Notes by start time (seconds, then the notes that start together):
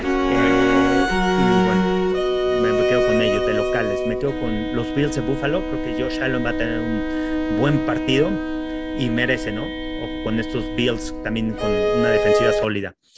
0.00 A#3 C#4 F#4 F#5
1.08 F#3 F#4 A#4
2.11 B3 B4 D#5
4.22 D#4 F#5
11.58 G#4 D#5